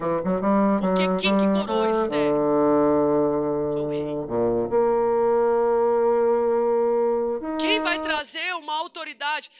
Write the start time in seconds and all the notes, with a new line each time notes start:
0.00 E3
0.24 F#3
0.41 G3
0.81 F#3
1.23 G3
1.67 A3
2.08 D3
4.27 A#2
4.70 A#3
7.40 D#4